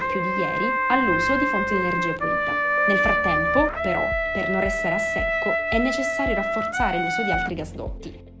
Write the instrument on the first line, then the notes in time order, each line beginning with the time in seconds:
trumpet
0.00 C5
2.20 D5
3.75 E5
6.73 F#5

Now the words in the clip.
più di ieri all'uso di fonti di energia pulita. Nel frattempo, però, per non restare a secco, è necessario rafforzare l'uso di altri gasdotti,